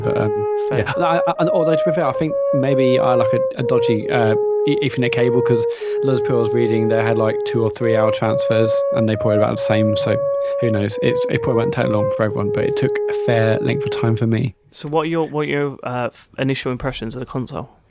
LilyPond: \new Staff \with { instrumentName = "horn" } { \time 4/4 \tempo 4 = 135 gis'2 cis''4 dis''4~ | dis''8 cis''16 c''16 cis''4 c''2 | ais'4 gis'2 ais'4~ | ais'4 gis'2.~ |
gis'4. c''4 cis''4.~ | cis''8 dis''4 cis''2~ cis''8~ | cis''8 b'4 ais'4 c''4 gis'8~ | gis'1 | }